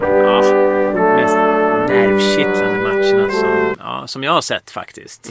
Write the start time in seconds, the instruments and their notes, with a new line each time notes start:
0.00 tuba G3, trombone B3, horn D4, trumpet G4
0.92 tuba F#3, trombone A3, trumpet A4
1.88 tuba G3, trombone G3, trumpet B4
2.35 trombone F#3
2.81 trombone G3, horn G4
3.28 trombone A3, horn F#4, trumpet C5